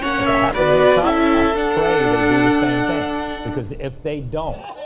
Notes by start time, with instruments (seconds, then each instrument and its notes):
0.00 cello A#3, viola C#4, violin C#5 F#5
0.25 violin E5
0.53 cello B3, viola F#4, violin B4 D5
1.02 cello C#4, viola E4, violin A4 E5
1.54 cello D4, viola D4, violin F#5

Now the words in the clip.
If it happens in Cup, I pray they do the same thing because if they don't,